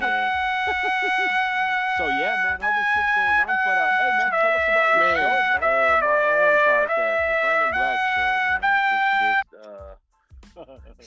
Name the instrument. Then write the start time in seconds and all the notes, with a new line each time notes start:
trumpet
0.00 F#5
2.61 G#5
3.47 F#5
4.31 E5
5.15 F#5
5.61 E5
6.01 D5
6.88 E5
7.72 F#5
8.61 G5